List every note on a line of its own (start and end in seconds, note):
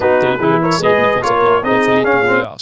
0.00 0.38 B3
0.00 0.38 D#4
0.00 0.40 F#4
0.00 0.61 B4
0.38 0.77 E3
0.38 0.81 E4
0.38 0.60 G#4
0.62 0.81 A#4
0.62 0.82 C#5
0.77 1.18 G#3
0.77 1.22 B4
0.77 1.23 D#5
0.84 1.21 G#4
1.21 1.63 A#3
1.21 1.62 F4
1.21 1.62 A#4
1.21 1.63 C#5
1.62 2.03 C4
1.62 2.03 D#4
1.62 2.44 G#4
1.62 2.04 D#5
2.03 2.23 C#4
2.03 2.44 C#4
2.03 2.45 F5
2.27 2.45 C4